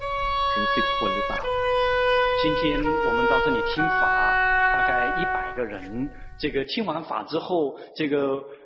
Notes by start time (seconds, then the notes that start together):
0.00 C#5
1.43 B4
2.83 A#4
3.76 F#4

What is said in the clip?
ถึงสิบคนหรือเปล่า今天我们到这里听法，大概一百个人。这个听完法之后，这个